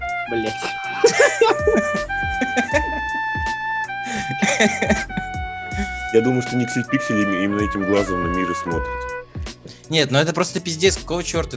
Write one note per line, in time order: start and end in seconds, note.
0.00 0.25 F5
0.25 1.45 G5
1.46 2.06 D5
2.08 2.67 G5
2.67 3.87 A5
3.87 5.07 G5
5.08 6.88 F#5
6.88 7.48 D5
7.49 7.79 C#5
7.79 7.94 D5
7.94 8.06 E5
8.06 8.66 C#5
8.66 9.26 B4